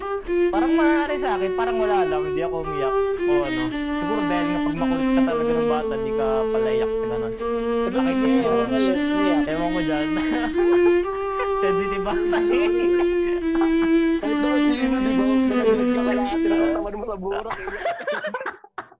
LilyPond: \new Staff \with { instrumentName = "viola" } { \time 4/4 \tempo 4 = 114 g'8 f'8 e'4 fis'2~ | fis'4 g'4 f'8 dis'8 d'4~ | d'4 c'4 ais4 a4~ | a2 ais4 c'4 |
ais8 c'8 d'4 dis'2 | f'4 g'2 f'4~ | f'4. e'4. d'4 | c'4. b16 a16 b4 e'4 | }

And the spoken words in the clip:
parang maaari sa akin, parang wala lang, hindi ako umiyak. O ano, siguro dahil nga pag makulit ka talaga ng bata, di ka pala iyak sa ganon. Eh, ba't si Sakit Jem? ako. Ulit, umiyak. Ewan ko dyan. Sensitive eh. eh. Kahit naman sino, di ba? Malaglag ka kalahati, nakatawan mo sa burak. iyak.